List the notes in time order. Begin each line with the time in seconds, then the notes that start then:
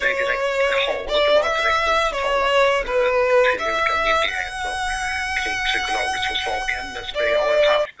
0.00 C#5
1.08 D5
1.42 E5
2.12 C#5
2.86 B4
3.58 E5
4.27 F#5
7.14 D5